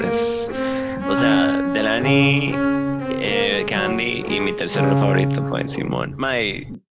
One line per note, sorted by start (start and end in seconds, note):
0.00 0.50 A#3
0.50 1.00 C4
1.00 2.00 C#4
2.02 2.50 C#3
2.50 3.00 C#4
3.00 3.25 C4
3.28 3.50 A#3
3.50 3.73 G#3
3.73 4.23 F#3
4.27 4.75 G#3
4.75 5.75 C#3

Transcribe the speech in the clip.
es- o sea, Delany, eh, Candy y mi tercero favorito fue Simón. My